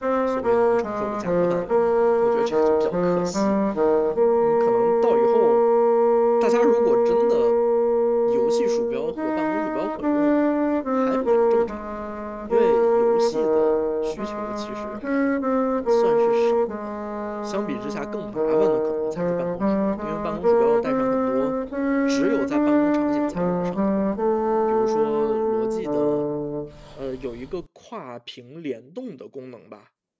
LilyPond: \new Staff \with { instrumentName = "bassoon" } { \time 4/4 \tempo 4 = 72 c'8 ais8 gis8 f8 ais4 dis8 f8 | g8 dis8 ais2.~ | ais2. dis'4 | d'4 c'8 ais8 gis4 ais4 |
dis4 gis4 cis'8 c'8 ais4 | gis2 dis4 f8 g8 | gis8 ais8 c'4 cis'4 d'4 | f8 g8 a2 d4 | }